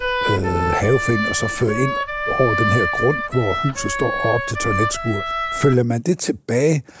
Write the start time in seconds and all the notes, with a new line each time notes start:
0.00 B4
0.43 A4
0.82 D5
1.67 C#5
2.06 D5
3.30 E5
3.75 C#5
4.54 D5
4.92 E5